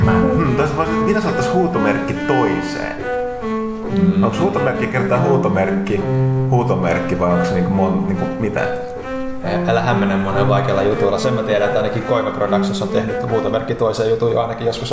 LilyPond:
\new Staff \with { instrumentName = "double bass" } { \time 4/4 \tempo 4 = 140 a4 gis4 a4 b4 | cis'4 d'2 b4 | a4 g4 c'8 b8 a8 g8 | f4 g4 c2 |
c'4 b4 g4 c'4 | b4 c'4 f4 g4 | c4 c'8 ais8 a4 b4 | c'4 g4 a8 b8 c'4 | }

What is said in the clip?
määrää. hmm, toisaalta voisi, että mitä ottaisi huutomerkki toiseen? Mm. Onko huutomerkki kertaa huutomerkki, huutomerkki vai onko se niinku mon, niinku mitä? Älä hämmennä monen vaikealla jutuilla. Sen mä tiedän, että ainakin Koime Productions on tehnyt huutomerkki toiseen jutun jo ainakin joskus